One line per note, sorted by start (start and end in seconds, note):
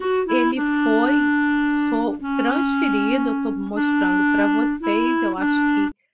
0.00 0.26 F#4
0.26 0.54 E4
0.55 2.20 D4
2.20 3.71 C#4
3.73 4.80 D4
4.80 5.35 E4
5.36 5.91 D4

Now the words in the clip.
ele foi so, transferido, eu estou mostrando para vocês, eu acho que